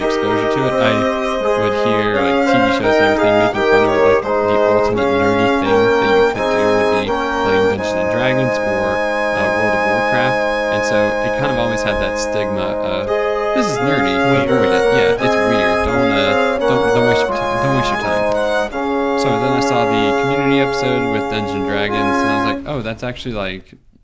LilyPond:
<<
  \new Staff \with { instrumentName = "violin" } { \time 4/4 \tempo 4 = 85 dis''2. f''4 | g''8 f''8 g''8 cis''8 c''4 f''4 | g''4 gis''4 g''4 gis''4~ | gis''1~ |
gis''2~ gis''8 dis''4 f''8~ | f''8 fis''4 gis''4 f''4 fis''8~ | fis''8 gis''4. fis''8 f''4.~ | f''2. gis''4 | }
  \new Staff \with { instrumentName = "horn" } { \time 4/4 ais'4 c''2 cis''8 f''8 | dis''4 ais'4 gis'2 | ais'4 gis'4 ais'4 c''4~ | c''1~ |
c''2.~ c''8 cis''8~ | cis''4. dis''4 cis''4.~ | cis''4. c''4 gis'4.~ | gis'1 | }
  \new Staff \with { instrumentName = "trombone" } { \time 4/4 g'2 gis'4. c''8 | ais'8 gis'8 g'4 dis'4 cis'4~ | cis'4 dis'4 cis'4 dis'4~ | dis'1~ |
dis'2~ dis'8 gis'4.~ | gis'8 ais'4 gis'2 cis'8 | dis'8 f'4 dis'4 cis'4.~ | cis'2. f'4 | }
  \new Staff \with { instrumentName = "bassoon" } { \time 4/4 dis'4 c'4 gis4 cis'4 | dis'4 dis4 gis4 cis'4 | ais4 c'4 ais4 gis4~ | gis1~ |
gis2.~ gis8 cis'8~ | cis'8 c'8 ais8 c'4 cis'8 c'8 ais8~ | ais8 gis2 cis4.~ | cis2. cis'4 | }
>>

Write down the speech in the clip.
exposure to it. I would hear like TV shows and everything making fun of it. Like the ultimate nerdy thing that you could do would be playing Dungeons and Dragons or uh, World of Warcraft, and so it kind of always had that stigma of this is nerdy. Weird. Avoid it. Yeah, Yeah. it's weird. Don't uh don't don't waste your t- don't waste your time. So then I saw the community episode with Dungeons and Dragons, and I was like, oh, that's actually like